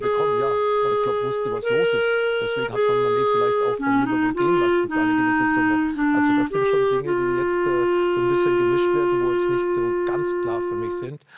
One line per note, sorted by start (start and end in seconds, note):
0.00 1.62 G#4
1.62 2.70 A#4
2.72 3.79 G#4
3.79 4.05 C#4
4.05 4.32 D#4
4.34 4.87 F4
4.87 5.94 D#4
5.94 6.48 D4
6.50 7.04 G4
7.04 11.09 F4